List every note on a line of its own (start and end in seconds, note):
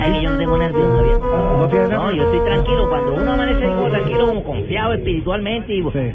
0.00 0.24 D#4
0.24 0.43 C#4
0.43 0.68 B3
0.72 1.20 A#3
1.20 1.68 B3
1.70 1.90 A#3
1.90 2.14 G#3
2.17 2.64 A#3
2.64 3.13 B3
3.13 3.62 C#4
3.62 3.86 F#3
3.88 4.10 G#3
4.10 4.34 A#3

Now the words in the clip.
Ay, que yo no tengo nervios, Javier. ¿No tiene No, nervios? yo estoy tranquilo. Cuando uno amanece ahí como tranquilo, como confiado espiritualmente, y Sí.